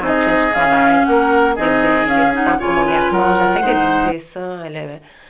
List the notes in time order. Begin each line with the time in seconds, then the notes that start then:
0.00 C4 D#4 G#4 D#5
0.52 C#4 F5
1.04 A#3 A#4 F#5
1.55 C4 D#4 G#4 D#5
2.05 C#4 F5
2.32 D#4 F#5
2.59 C#3 F4 C#5 G#5
2.86 B4
3.10 F#3 A#4 F#5
3.61 G#3 D#4 C5